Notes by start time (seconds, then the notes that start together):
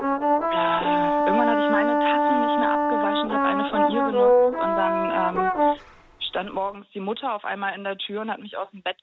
0.00 C#4
0.20 D4
0.40 E4
0.82 D4
3.31 C#4
3.72 D4
3.92 C#4
4.11 B3
4.52 E4
5.36 F#4
5.55 D4